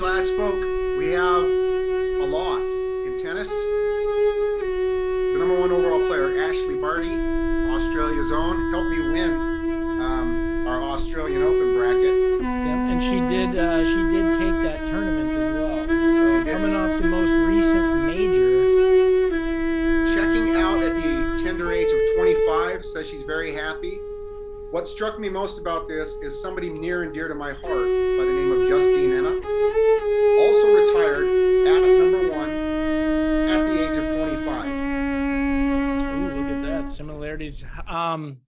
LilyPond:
\new Staff \with { instrumentName = "viola" } { \time 4/4 \tempo 4 = 52 fis'2. gis'4 | fis'2 e'2~ | e'4.~ e'16 fis'4 b4 e'16~ | e'8. dis'4 e'8 dis'8 e'4 fis'16~ |
fis'8. e'2 a'4 gis'16~ | gis'1 | fis'4. gis'16 a'16 gis'4 fis'4 | dis'2 cis'2 | }